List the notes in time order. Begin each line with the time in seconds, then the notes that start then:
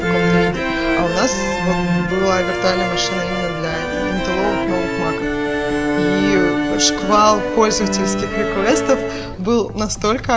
0.00 F3 F4 A4 F5
0.52 C4 E4 C5 G5
0.76 A#3
1.04 A3 F4 A5
1.30 G3
1.59 F3
2.08 A#3 D5 F5
3.63 B3 G5
3.91 D4
4.15 C4 E4 C5
4.40 A#4
4.66 C#4 A4 A5
5.20 D4 F#5
5.71 D3
6.75 D4
7.01 C#4
7.26 B3 B4
7.51 A3
7.78 G3 E5
8.27 A3 C#4 A4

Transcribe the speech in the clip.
каком-то виде, а у нас вот была виртуальная машина именно для интеловых новых маков. И шквал пользовательских реквестов был настолько